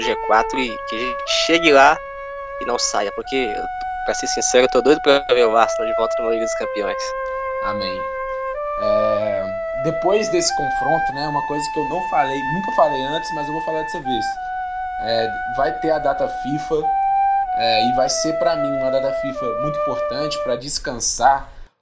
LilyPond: \new Staff \with { instrumentName = "flute" } { \time 4/4 \tempo 4 = 93 a'4 cis''4 e''4 cis''4~ | cis''4 fis''2.~ | fis''16 e''2 c''4.~ c''16~ | c''4~ c''16 d''4 e''4.~ e''16~ |
e''16 g''4 a''2~ a''8.~ | a''4.~ a''16 g''8 fis''4.~ fis''16~ | fis''2 g''4 fis''4 | e''2 d''2 | }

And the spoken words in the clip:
G4 e que a gente chegue lá e não saia, porque, para ser sincero, eu tô doido para ver o Arsenal de volta no Liga dos Campeões. Amém. É, depois desse confronto, né, uma coisa que eu não falei, nunca falei antes, mas eu vou falar dessa vez. É, vai ter a data FIFA é, e vai ser para mim uma data FIFA muito importante para descansar